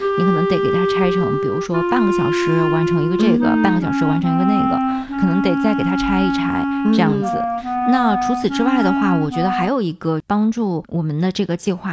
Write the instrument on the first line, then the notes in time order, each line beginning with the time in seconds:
clarinet
0.00 G4
1.70 F4
3.38 D#4
3.80 C#4
4.20 C4
5.08 C#4
7.19 A#3
7.61 B3
8.45 C#4
9.28 B3